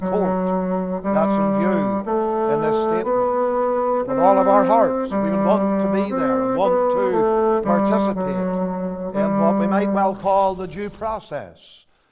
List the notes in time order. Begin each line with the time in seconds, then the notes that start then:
0.00 F#3
1.02 G3
2.05 A3
3.02 B3
4.06 C4
5.10 G3
6.09 C4
6.61 B3
7.10 A3
7.63 G3
8.14 F#3
9.12 G3